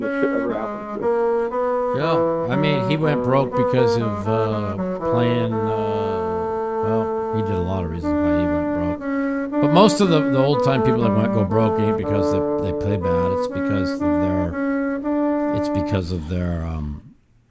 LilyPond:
\new Staff \with { instrumentName = "bassoon" } { \time 4/4 \tempo 4 = 120 cis'4 gis4 ais4 b4 | e4 fis4 b,4 b8 ais8 | gis8 a8 gis8 fis8 e4 a4~ | a1 |
d'2 cis'4 d'4 | cis'4 b8 a8 g4 a4 | d2 b4 cis'4 | d'4 cis'4 d'2 | }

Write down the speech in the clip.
this shit ever happens to. Yeah, I mean, he went broke because of uh, playing. Uh, well, he did a lot of reasons why he went broke, but most of the, the old time people that went go broke ain't because they they play bad. It's because of their. It's because of their. Um,